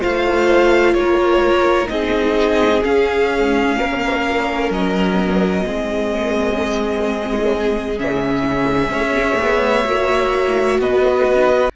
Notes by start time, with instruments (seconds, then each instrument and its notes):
0.00 cello A3, viola F4, violin C5 F5
0.93 cello A#3, violin A#4 C#5
1.86 cello C4, viola D#4, violin G#4 D#5
2.83 viola C#4, cello C#4, violin F5
3.76 cello A#3, violin A#4
4.70 cello F#3, violin D#5
5.65 cello G#3, viola C4, violin G#4
7.96 cello C#3, viola C#4, violin E5
8.88 cello C#4, viola G#4, violin C#5
9.41 cello B3
9.84 cello A#3, viola F#4
10.78 cello B3, violin B4 D#5